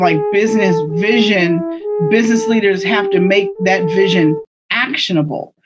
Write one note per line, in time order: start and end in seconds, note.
0.00 0.43 G#4
0.44 0.88 A4
0.88 1.33 G#4
1.35 1.79 E4
1.80 2.20 G#4
2.20 2.64 A4
2.66 3.55 G4
3.55 4.44 A4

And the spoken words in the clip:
like business vision, business leaders have to make that vision actionable?